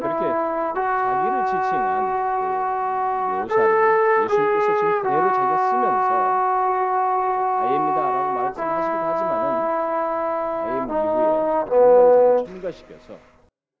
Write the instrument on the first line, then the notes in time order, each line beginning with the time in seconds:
trombone
0.00 E4
0.75 F#4
3.49 A4
4.28 G#4
5.03 F#4
8.57 E4
10.88 D#4
11.66 B3